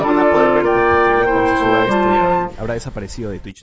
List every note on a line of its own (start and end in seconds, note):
0.00 0.33 D4
0.00 1.26 F4
0.00 0.64 A4
0.00 0.62 D5
0.33 0.61 C4
0.61 1.54 A#3
0.61 1.25 D5
0.61 1.89 G5
1.25 1.87 E4
1.25 2.49 C5
1.59 1.86 A3
1.86 2.17 G3
1.86 2.49 F4
1.86 2.51 A5
2.19 2.50 F3